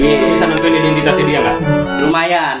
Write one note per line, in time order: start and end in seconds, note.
0.00 0.80 A3
0.00 0.53 A3
0.00 0.54 E4
0.00 1.59 C#5
0.53 1.04 E4
0.53 2.12 A4
0.81 1.06 G#3
1.04 1.33 F#3
1.04 1.31 F#4
1.34 1.60 E3
1.34 1.60 E4
1.60 2.12 F#3
1.60 1.85 D4
1.60 1.85 D5
1.85 2.12 C#4
1.85 2.12 F#5